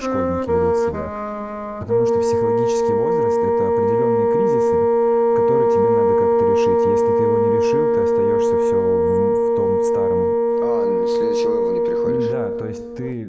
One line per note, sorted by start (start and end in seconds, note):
0.00 0.46 C4
0.46 0.91 A#3
0.91 1.85 G#3
1.87 13.12 A#3